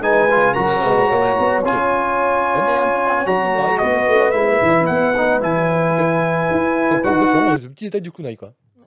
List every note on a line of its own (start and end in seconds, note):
0.00 0.54 G#3
0.00 0.28 D#4
0.00 0.53 B4
0.00 0.53 G#5
0.30 0.55 F4
0.53 0.83 F#3
0.53 1.63 F#4
0.53 0.80 A#4
0.53 1.61 A#5
0.82 1.10 G#3
0.82 1.06 B4
1.06 1.37 A#3
1.06 3.77 C#5
1.39 1.64 B3
1.64 3.26 C#4
1.64 3.25 F4
1.64 3.27 G#5
3.25 3.80 F#3
3.25 4.33 F#4
3.25 3.78 A#5
3.78 4.08 B3
3.78 7.57 B4
3.78 4.30 D#5
4.08 4.33 A3
4.30 4.60 G#3
4.30 5.14 E4
4.30 4.84 E5
4.62 4.89 E3
4.86 5.41 B3
4.86 5.40 F#5
5.16 5.40 D#4
5.40 6.49 E3
5.40 7.03 E4
5.40 7.03 G#5
6.50 7.04 E4
7.03 7.57 D#4
7.03 7.57 F#4
7.03 7.57 F#5